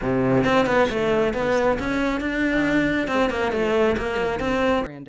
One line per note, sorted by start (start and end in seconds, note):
0.01 0.44 C3
0.44 0.66 C4
0.66 0.88 B3
0.89 1.33 A3
1.33 1.77 B3
1.79 2.20 C#4
2.20 3.07 D4
3.07 3.29 C4
3.30 3.52 A#3
3.52 3.96 A3
3.97 4.39 A#3
4.39 4.83 C4